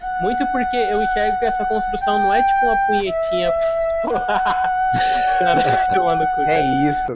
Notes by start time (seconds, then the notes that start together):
0.00 F#5
2.00 G5
3.05 E5
4.06 F#5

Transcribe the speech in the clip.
Muito porque eu enxergo que essa construção não é tipo uma punhetinha. cara, tomando cu, É isso.